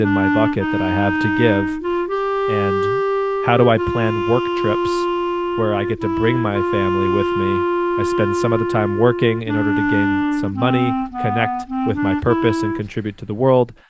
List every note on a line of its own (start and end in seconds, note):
0.00 0.56 D4
0.57 1.81 D#4
1.81 2.07 F4
2.07 3.74 G4
3.74 5.97 F4
5.97 6.51 E4
6.51 9.43 F4
9.45 10.53 D4
10.53 11.08 C4
11.09 11.65 B3
11.66 11.93 C4
11.93 12.21 D4
12.25 12.81 E4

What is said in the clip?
in my bucket that I have to give. And how do I plan work trips where I get to bring my family with me? I spend some of the time working in order to gain some money, connect with my purpose, and contribute to the world.